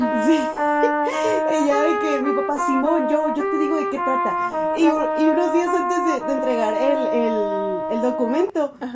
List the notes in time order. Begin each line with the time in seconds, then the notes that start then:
0.00 D#4
0.57 D4
1.12 D#4
1.71 G#4
2.24 G4
2.57 F4
2.84 D#4
3.39 G4
3.96 F4
4.52 D#4
4.80 D4
4.97 D#4
5.65 F4
6.20 D#4